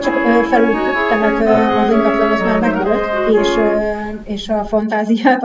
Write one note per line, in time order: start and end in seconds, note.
0.00 0.48 C#3
0.00 0.71 E4
0.00 0.49 G#4
0.00 0.46 C#5
0.46 0.72 C#4
0.46 1.44 C#5
0.46 1.41 G#5
0.72 0.93 D#4
0.72 0.94 F#4
0.93 1.17 E4
0.93 1.42 G#4
1.20 1.44 C#4
1.44 1.89 C4
1.44 1.66 A4
1.44 1.92 D#5
1.44 1.91 F#5
1.66 2.38 G#4
1.89 2.37 C#4
1.89 2.61 C#5
1.89 2.38 E5
2.38 2.86 F#3
2.38 2.61 A4
2.38 2.62 D#5
2.61 2.82 D#4
2.61 2.73 C5
2.61 2.75 E5
2.74 2.84 A#4
2.74 2.85 F#5
2.82 3.06 G#4
2.82 3.32 C5
2.82 3.33 D#5
2.88 3.35 G#3
3.12 3.33 F#4
3.32 3.82 C#3
3.32 3.81 F4
3.32 3.79 G#4
3.32 3.81 C#5